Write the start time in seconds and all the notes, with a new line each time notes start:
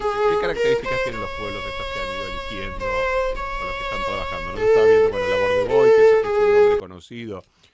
0.00 G#4
0.55 A#4
0.84 C5
1.12 C#5
2.79 C5
3.35 C#5
4.56 A4
5.12 B4
5.69 A4
6.23 G#4